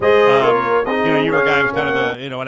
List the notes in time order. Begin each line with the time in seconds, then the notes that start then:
0.00 G#3 G#4 C5 D#5
0.40 A#3 F4 A#4 C#5
0.85 C4 D#4 G#4 D#5
1.26 C#4 F5
1.73 A#3 A#4 F#5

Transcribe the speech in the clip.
Um, you know, you were a guy who was kind of a you know an